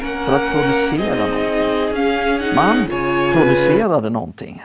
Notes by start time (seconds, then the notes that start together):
0.00 A#3 C#4 A#4 F#5
0.97 C4 D#4 G#4 D#5
1.91 C#4 F5
2.39 D#4 F#5
2.87 C#3 F4 C#5 G#5
3.34 B4